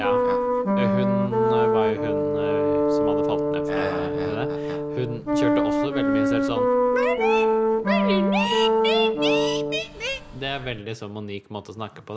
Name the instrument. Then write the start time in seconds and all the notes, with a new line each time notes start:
bassoon
0.00 B3
0.64 G3
1.29 A3
1.93 D3
5.25 D4
5.89 C#4
6.52 B3
7.16 A3
7.83 G3
8.49 A3
9.13 D3